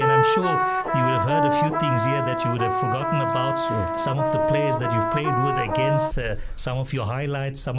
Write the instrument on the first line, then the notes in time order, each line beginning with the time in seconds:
trombone
0.00 A4
0.42 F#4
0.87 E4
1.28 D4
1.73 E4
2.58 F#4
3.00 E4
4.16 D#4
4.82 E4
5.23 F#4
5.70 D#4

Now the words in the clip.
And I'm sure you would have heard a few things here that you would have forgotten about. Sure. Some of the players that you've played with against, uh, some of your highlights, some